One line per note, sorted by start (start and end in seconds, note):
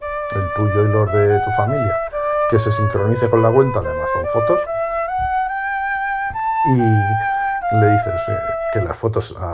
0.00 1.06 D5
1.06 1.27 E5
1.27 1.67 F#5
1.67 2.09 E5
2.12 2.52 D5
2.52 2.95 C#5
2.95 3.80 B4
3.83 4.23 C5
4.23 4.65 D5
4.66 5.07 E5
5.07 5.48 F#5
5.48 6.33 G5
6.33 6.75 A5
6.78 7.61 G5
7.61 8.02 F5
8.02 8.87 E5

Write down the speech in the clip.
el tuyo y los de tu familia, que se sincronice con la cuenta de Amazon Fotos y le dices eh, que las fotos,